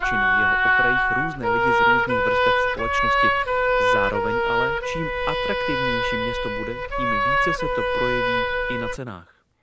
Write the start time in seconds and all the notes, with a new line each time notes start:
0.00 F#4
1.42 A#4
2.08 B4
2.77 C#5
3.46 B4
4.13 A#4
4.81 B4
6.90 C#5
7.58 B4